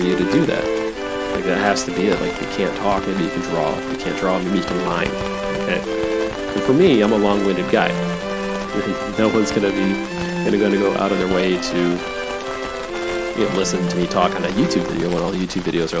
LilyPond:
<<
  \new Staff \with { instrumentName = "violin" } { \time 4/4 \tempo 4 = 128 a'8 b'8 c''4 d''4 e''4 | f''2 e''2~ | e''8 f''4 e''4 d''4.~ | d''8 c''4 d''4 e''4.~ |
e''8 d''2 e''4 f''8~ | f''8 g''4 a''4 g''4 f''8~ | f''8 e''8 f''8 g''4 e''4 f''8~ | f''8 e''4 d''4. c''4 | }
  \new Staff \with { instrumentName = "violin" } { \time 4/4 f'8 g'8 a'4 g'2 | a'4 g'2.~ | g'2 a'8 b'4.~ | b'8 a'4 g'2 c''8~ |
c''4. b'4 c''4.~ | c''2~ c''8 b'4 c''8 | d''8 dis''4 d''4 c''4.~ | c''2~ c''8 b'8 g'4 | }
  \new Staff \with { instrumentName = "viola" } { \time 4/4 d'4 e'4 d'4 c'4~ | c'4 d'2 c'4~ | c'8 d'4 e'8 fis'8 g'4.~ | g'8 e'4 d'4 c'8 d'8 e'8 |
c'8 a'4 g'2 c'8 | d'8 e'4 f'2 dis'8 | d'8 c'4 g'2 f'8~ | f'8 g'8 a'4 g'8. f'16 e'4 | }
  \new Staff \with { instrumentName = "cello" } { \time 4/4 d'4 a4 b4 c'4 | a4 b4 c'2~ | c'8 b4 c'4 g4.~ | g8 a4 b4 c'8 b8 a8 |
g8 f4 g4 c'4 a8~ | a8 g4 f4 g4 a8 | b8 c'4 b4 c'8 b8 a8~ | a8 g8 f4 g4 c4 | }
>>